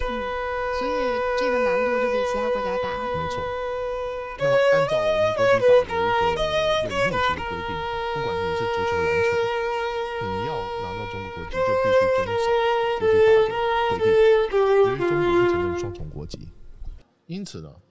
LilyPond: \new Staff \with { instrumentName = "violin" } { \time 4/4 \tempo 4 = 120 b'1~ | b'1~ | b'8. cis''4 dis''4 cis''8 b'8 ais'16~ | ais'8. dis''4 cis''8 b'8 ais'4~ ais'16~ |
ais'1~ | ais'2. c''4~ | c''8 ais'4. a'4 ais'4 | a'4 g'4 f'2 | }